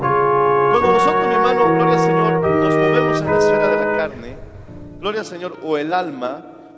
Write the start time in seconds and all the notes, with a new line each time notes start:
0.00 C#3 F4 G#4 C#5
0.80 F#3 F#4 A#4
1.62 E3
2.42 D#3 G4 D#5
3.23 G#3 D#4 G#4 B4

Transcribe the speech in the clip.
Cuando nosotros, mi hermano, gloria al Señor, nos movemos en la esfera de la carne, gloria al Señor, o el alma,